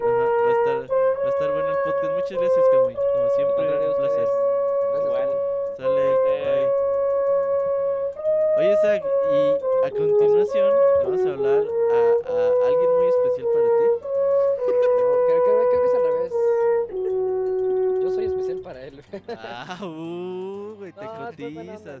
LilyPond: \new Staff \with { instrumentName = "horn" } { \time 4/4 \tempo 4 = 103 ais'4. c''8 cis''2 | c''4 cis''2.~ | cis''2 c''4 cis''4~ | cis''2 dis''4. cis''8~ |
cis''8 c''8 gis'4 cis''4 fis'8 gis'8 | ais'4 b'2 ais'4 | cis''4 b'2. | ais'4 fis'2. | }